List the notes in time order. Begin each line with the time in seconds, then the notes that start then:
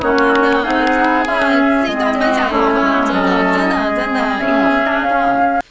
0.00 A#3 C#4 F#4 C#5
0.62 C4 D#4 G#4 F#5
1.26 C#4 E5
1.87 G#3 C4 D#5
2.20 F#4
2.49 A3 C#4 E4 C#5
2.82 G#3
3.11 F#3 A4 D#5
3.75 G#3 G#4
4.06 C4
4.37 C#3 C#4 E5
5.00 C#4 F5